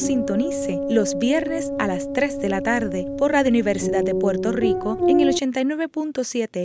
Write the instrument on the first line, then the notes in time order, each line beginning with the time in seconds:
tuba
0.00 C#4
3.80 F#3
4.61 F#4
4.99 F4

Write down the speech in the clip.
sintonice los viernes a las 3 de la tarde por Radio Universidad de Puerto Rico en el 89.7